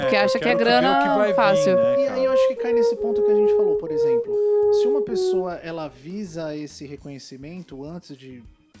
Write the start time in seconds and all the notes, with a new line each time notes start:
0.00 C5
0.45 C#5
0.65 D#5
0.87 F5
1.07 D#5
1.26 C#5
2.13 C5
2.56 A#4
2.96 G#4
3.85 A#4
4.25 G#4
5.08 F#4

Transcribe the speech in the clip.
É, Porque acha que é ver grana o que vai vir, fácil. né, E aí eu acho que cai nesse ponto que a gente falou, por exemplo, se uma pessoa ela visa esse reconhecimento antes de